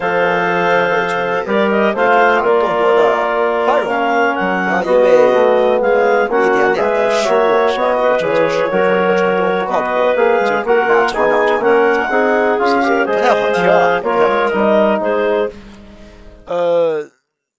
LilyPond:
<<
  \new Staff \with { instrumentName = "clarinet" } { \time 4/4 \tempo 4 = 124 f''2. d''8 dis''8 | f''4 d''2. | f''4 fis''4 dis''2 | f''4 fis''4 e''2 |
dis''4 cis''2. | dis''4 f''4 fis''4 gis''4 | fis''2 f''4 dis''4 | f''4 cis''4 dis''4 c''4 | }
  \new Staff \with { instrumentName = "clarinet" } { \time 4/4 c''2. ais'4 | c''4 ais'2.~ | ais'2 fis'2 | gis'4 fis'4 b'4 cis''4~ |
cis''8 b'4. ais'2 | b'2 ais'4 gis'4 | ais'4 gis'4. ais'8 c''4~ | c''4 ais'2 gis'4 | }
  \new Staff \with { instrumentName = "trombone" } { \time 4/4 a'2. g'4 | f'1 | cis'2 b2~ | b4 cis'4 gis'4 fis'4~ |
fis'4 gis'4 fis'2~ | fis'4 gis'4 fis'8 f'8 dis'4 | cis'4 dis'4 f'8 g'8 gis'4~ | gis'4 f'4 dis'2 | }
  \new Staff \with { instrumentName = "bassoon" } { \time 4/4 f2. g4 | a4 ais2.~ | ais4 fis4 b4 a4 | gis4 ais4 gis4 ais4 |
b4 e4 fis2 | b4 ais8 gis8 ais4 b4 | ais4 c'4 cis'4 gis4 | f4 ais8 gis8 g4 gis4 | }
>>